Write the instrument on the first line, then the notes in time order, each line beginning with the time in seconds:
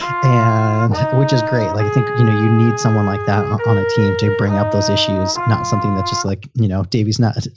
trombone
0.00 F4
0.92 D#4
1.78 G#4
3.57 A#4
4.48 D#4
5.35 F4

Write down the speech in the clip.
and which is great. Like I think you know you need someone like that on, on a team to bring up those issues, not something that's just like you know Davey's not.